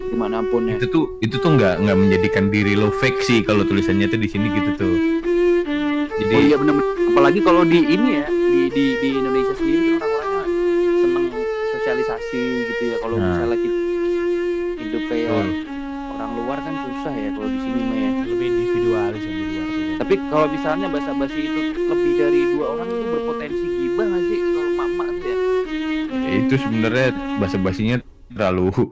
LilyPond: \new Staff \with { instrumentName = "viola" } { \time 4/4 \tempo 4 = 69 fis'4. g'8 a'4 g'4 | e'4 d'8 e'8 f'8 d'8 a'8 g'8 | f'8 e'8 d'8 f'8 ais'8 g'8 e'8 a'16 g'16 | f'4 a'4 ais'4 f'4~ |
f'4 dis'4 cis'2 | c'4 f'4 dis'4 cis'4~ | cis'8 dis'8 f'4 ais4 f'4~ | f'4 fis'8 dis'8 c'8 cis'16 dis'16 cis'4 | }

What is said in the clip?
di mana pun ya. itu tuh itu tuh nggak nggak menjadikan diri lo fake sih kalau tulisannya tuh di sini gitu tuh Hmm. jadi Oh iya benar Apalagi kalau di ini ya, di di di Indonesia sendiri kan orang-orangnya seneng sosialisasi gitu ya. Kalau Nah. misalnya kita hidup kayak Betul. orang luar kan susah ya kalau di sini mah ya. Lebih individualis yang di luar tuh kan. Tapi kalau misalnya basa-basi itu lebih dari dua orang itu berpotensi gibah nggak sih kalau mak-mak tuh ya? ya itu sebenarnya bahasa basinya terlalu